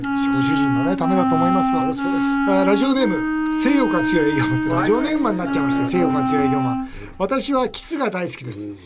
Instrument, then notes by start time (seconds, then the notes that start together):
clarinet
0.00 C#4
0.98 C4
1.94 C#4
2.97 D#4
5.42 C#4
5.90 C4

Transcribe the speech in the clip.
ご主人のね、ためだと思いますわ。ラジオネーム、性欲が強い営業マンってラジオネームマンになっちゃいましたよ。性欲が強い営業マン。私はキスが大好きです。